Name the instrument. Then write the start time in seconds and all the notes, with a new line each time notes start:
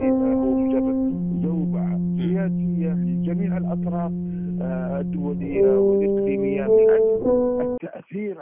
tuba
0.00 C4
1.09 F3
5.54 G3
6.65 A3
7.23 B3